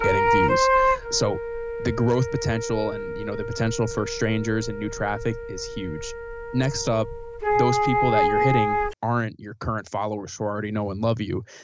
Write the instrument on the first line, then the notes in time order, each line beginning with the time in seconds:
flute
0.00 A#4
0.48 C5
0.96 A#4
7.42 G#4